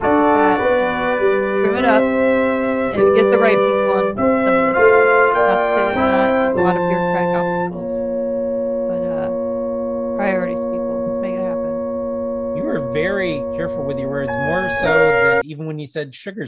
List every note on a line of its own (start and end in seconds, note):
0.00 0.60 D4
0.00 1.19 F#4
0.00 0.58 A4
0.00 1.77 D5
0.58 1.19 B3
0.58 1.76 B4
1.19 1.76 G3
1.19 4.74 G4
1.76 2.94 C4
1.76 2.96 C5
1.76 2.96 E5
2.96 4.15 G3
2.96 4.15 B4
2.96 4.15 D5
4.16 4.76 C4
4.16 5.35 C5
4.16 4.73 E5
4.73 5.34 A3
4.73 5.92 F4
4.73 5.32 F5
5.34 5.93 A#3
5.34 5.93 D5
5.34 6.52 G5
5.93 6.53 C4
5.93 6.54 E4
5.93 7.71 C5
6.54 7.71 F3
6.54 14.84 F4
6.54 7.70 A5
7.70 14.83 A#3
7.70 15.41 C#5
7.70 14.24 A#5
14.27 14.86 G#5
14.83 15.41 C#4
14.83 15.41 A#4
14.83 15.41 F5